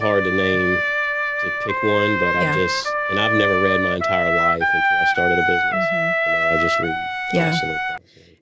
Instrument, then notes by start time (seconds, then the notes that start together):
trumpet
0.00 D5
1.68 C5
2.84 D5
3.99 E5
4.59 G5
5.15 F#5
5.72 E5
6.83 F#5